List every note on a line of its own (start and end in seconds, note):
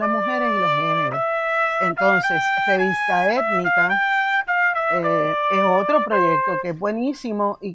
0.00 1.11 D5
1.12 1.95 E5
1.96 2.23 F5
2.23 2.78 G5
2.78 3.33 G#5
3.36 3.63 E5
3.64 3.89 F5
3.89 4.44 G5
4.47 4.74 F5
4.74 5.02 E5
5.03 6.11 D5
6.11 6.66 C5